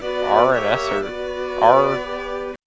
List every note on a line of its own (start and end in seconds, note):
0.00 0.50 B3
0.00 0.52 F#4
0.00 0.51 B4
0.00 0.52 D5
0.50 1.01 A#3
0.50 1.03 G4
0.50 1.01 C#5
0.50 1.02 E5
1.01 2.53 B3
1.01 2.03 F#4
1.01 2.55 B4
1.01 2.55 D5
2.03 2.54 G4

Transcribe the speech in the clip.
R and S are R